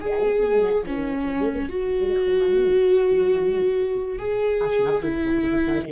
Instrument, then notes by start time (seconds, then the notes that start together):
viola
0.00 G#4
0.86 C#4
1.68 F#4
4.18 G#4
5.02 E4